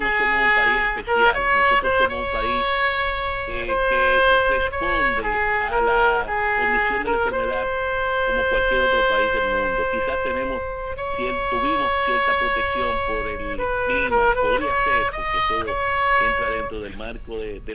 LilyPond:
\new Staff \with { instrumentName = "oboe" } { \time 4/4 \tempo 4 = 115 gis'2 ais'8 cis''4 c''8 | cis''2. c''4~ | c''4 cis''4 gis'4 ais'4 | gis'4. ais'8 c''2~ |
c''1~ | c''4 cis''2.~ | cis''2 b'4 ais'8 b'8 | cis''4 dis''4 cis''2 | }